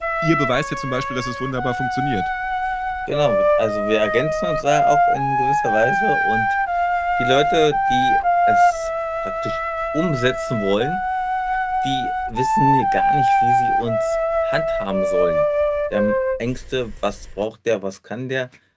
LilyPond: \new Staff \with { instrumentName = "flute" } { \time 4/4 \tempo 4 = 117 e''4 cis''2 fis''4~ | fis''2 d''4 dis''4~ | dis''4 f''4 gis''4 g''4~ | g''4 f''2 g''4 |
f''4 e''2.~ | e''4 fis''2. | a''4 g''2 e''4~ | e''4 d''2 c''4 | }